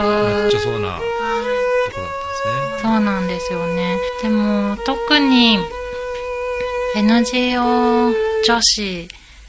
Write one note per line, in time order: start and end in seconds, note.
0.00 0.91 G#4
0.98 1.42 A#4
1.42 1.90 B4
1.91 2.87 C#5
2.88 4.76 B4
4.76 5.70 A#4
5.70 7.61 B4
7.62 8.58 A4